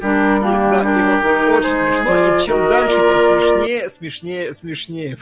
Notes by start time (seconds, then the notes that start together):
0.00 G3 D4 G4 A#4
0.40 A#3 D4 G4
0.81 D4 G4 A#4
1.22 D#3 D#4
1.61 G#3 G#4 C5
2.05 F3 F4 D5
2.45 D#3 F#4 A#4 D#5
2.86 A#3 F4 D5